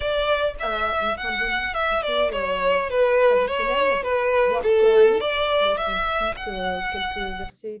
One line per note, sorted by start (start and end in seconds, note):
0.00 0.55 D5
0.59 1.17 E5
1.17 1.74 F#5
1.74 2.02 E5
2.02 2.31 D5
2.32 2.90 C#5
2.90 3.47 B4
3.47 4.03 C#5
4.03 4.60 B4
4.63 5.20 A4
5.20 5.77 D5
5.77 6.35 E5
6.36 7.50 F#5